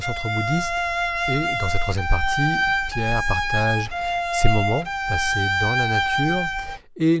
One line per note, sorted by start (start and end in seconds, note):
0.00 1.94 F5
1.97 2.91 G5
2.91 3.88 G#5
3.91 4.84 F5
4.84 6.77 G5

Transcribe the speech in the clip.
centre bouddhiste et dans cette troisième partie, Pierre partage ses moments passés dans la nature et